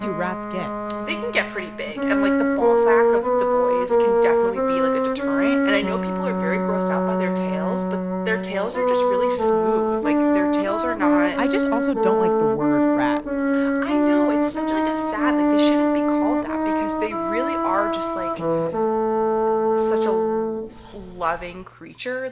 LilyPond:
\new Staff \with { instrumentName = "bassoon" } { \time 4/4 \tempo 4 = 93 gis2. cis'4 | ais4 b4 ais4 c'4 | cis'4 fis2.~ | fis4. b4 a4 d'8~ |
d'8 e'8 d'8 cis'4 a4 d'8~ | d'8 cis'4 d'4 dis'4 d'8~ | d'4. dis'4 e'4.~ | e'8 e8 a2. | }